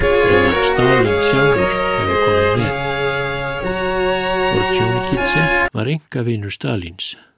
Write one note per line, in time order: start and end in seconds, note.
0.00 0.26 C#4
0.00 0.51 F4
0.00 0.50 G#4
0.00 0.76 C#5
0.27 0.53 C4
0.50 1.02 A#3
0.50 1.04 F#4
0.50 0.76 A#4
0.76 1.06 C5
0.76 1.01 D#5
1.02 1.54 G#3
1.02 1.56 G#4
1.02 2.06 C#5
1.02 1.55 F5
1.55 2.07 F#3
1.55 2.08 A#4
1.55 2.57 D#5
2.06 2.56 G#3
2.06 3.63 G#4
2.06 2.58 C5
2.56 3.60 C#3
2.56 5.68 C#5
2.56 3.61 F5
3.62 5.17 F#3
3.62 5.17 F#4
3.62 5.16 A#5
5.16 5.68 C#4
5.16 5.68 F4
5.16 5.68 G#5